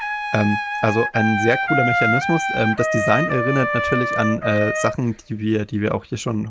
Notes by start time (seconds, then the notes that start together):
0.00 G#5
1.13 G5
1.67 F5
2.20 G5
2.77 D#5
3.29 D5
4.41 D#5